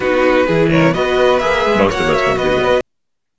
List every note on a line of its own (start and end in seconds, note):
0.00 0.46 B3
0.00 0.47 D#4
0.00 0.46 F#4
0.00 0.69 B4
0.46 0.95 E3
0.46 0.93 E4
0.46 0.70 G#4
0.70 0.93 A#4
0.70 0.94 C#5
0.93 1.42 B3
0.93 1.40 F#4
0.93 1.87 B4
0.93 1.39 D#5
1.39 1.65 A#3
1.39 1.88 G#4
1.39 1.86 E5
1.65 1.89 G#3
1.88 2.36 A#3
1.88 2.81 F#4
1.88 2.35 C#5
1.88 2.13 F#5
2.13 2.37 E5
2.35 2.81 B3
2.35 2.81 B4
2.35 2.81 D#5